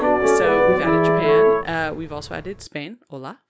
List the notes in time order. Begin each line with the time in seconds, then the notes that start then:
0.00 B3 D4 F#4 D5
0.20 A3 C#4
0.40 G#3 B3 E4
0.62 F#3 F#4
0.82 E3 E4 G#4
1.22 A3 A4 C#5